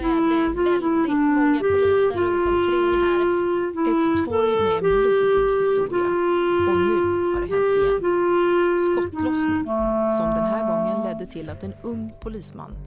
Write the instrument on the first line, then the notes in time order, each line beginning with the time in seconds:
clarinet
0.00 E4
0.54 F4
0.80 E4
1.07 D4
1.60 G4
2.14 F4
3.73 E4
4.28 A4
4.81 G4
5.90 F4
7.48 G4
8.00 F4
9.12 D#4
9.64 A3